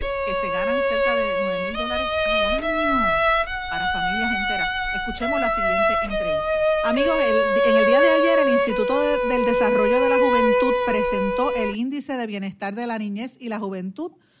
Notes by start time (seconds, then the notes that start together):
0.01 C#5
1.74 D#5
2.61 E5
3.46 F#5
5.20 E5
6.09 D#5
6.96 C#5
8.68 B4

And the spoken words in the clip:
que se ganan cerca de 9 mil dólares al año para familias enteras. Escuchemos la siguiente entrevista. Amigos, en el día de ayer el Instituto del Desarrollo de la Juventud presentó el índice de bienestar de la niñez y la juventud